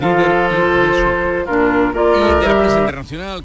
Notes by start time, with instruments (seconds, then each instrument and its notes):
0.00 bassoon F3, clarinet F4, oboe A4, flute F5
0.51 flute C5
1.45 bassoon A#2, clarinet D4, oboe F4, flute A#4
1.93 bassoon A#3, clarinet F4, oboe A#4, flute D5
2.19 bassoon A3
2.42 bassoon G3, clarinet G4, flute E5